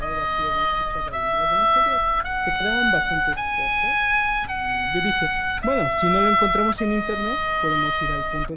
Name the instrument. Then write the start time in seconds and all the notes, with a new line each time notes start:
oboe
0.00 D#5
1.11 E5
2.23 F#5
3.36 G#5
4.47 F#5
5.61 E5
6.77 D#5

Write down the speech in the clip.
algo así había escuchado y las demás teorías se quedaban bastante cortas. Y yo dije, bueno, si no lo encontramos en internet, podemos ir al punto